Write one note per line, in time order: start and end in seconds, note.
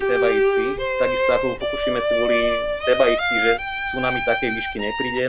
0.00 0.78 G4
0.78 1.58 C5
1.60 2.80 D5
2.80 3.19 D#5
3.19 3.58 F5
3.58 4.78 G5
4.78 5.18 A#5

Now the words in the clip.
sebaistý, takisto ako v Fukushime si boli sebaistí, že tsunami takej výšky nepríde,